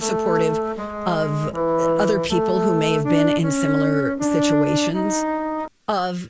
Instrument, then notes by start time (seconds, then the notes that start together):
bassoon
0.00 A3
0.77 G#3
1.52 E3
2.29 A3
3.03 D4
3.41 C#4
4.18 D4
4.92 D#4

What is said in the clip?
supportive of other people who may have been in similar situations of